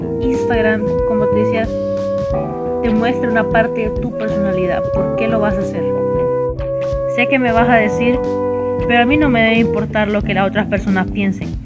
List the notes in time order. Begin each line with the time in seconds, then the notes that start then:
0.00 A#4
0.78 B4
1.63 C#5
2.48 B4
4.09 C#5
5.73 B4
6.56 C#5
7.38 B4
9.46 A#4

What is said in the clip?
Instagram, como te decía, te muestra una parte de tu personalidad? ¿Por qué lo vas a hacer? Sé que me vas a decir, pero a mí no me debe importar lo que las otras personas piensen.